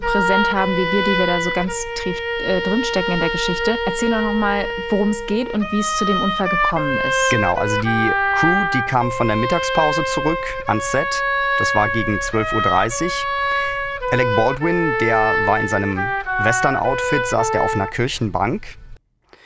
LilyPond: \new Staff \with { instrumentName = "oboe" } { \time 4/4 \tempo 4 = 107 ais'4 b'2 ais'4~ | ais'1~ | ais'2 dis''4. d''8 | c''4. b'8 g'2 |
c''2. cis''4~ | cis''2 dis''4 cis''4~ | cis''4 b'4 a'2~ | a'8 g'8 fis'4 b'4 a'4 | }